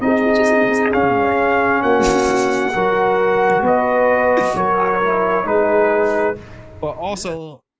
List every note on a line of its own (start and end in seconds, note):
0.00 0.91 C4
0.00 0.91 D#4
0.00 1.83 G#4
0.00 0.91 D#5
0.91 2.72 C#4
0.91 1.82 C#4
0.91 1.82 F5
1.82 2.73 A#3
1.82 2.73 F#4
1.82 3.64 F#5
2.73 3.61 F#3
2.73 5.00 F#4
2.73 3.63 A#4
3.61 4.52 B3
3.61 4.54 B4
3.61 4.55 D#5
4.54 5.44 F#3
4.54 5.45 A#4
4.54 5.46 C#5
5.01 5.44 E4
5.44 6.35 G#3
5.44 6.35 D#4
5.44 6.36 G#4
5.44 6.37 B4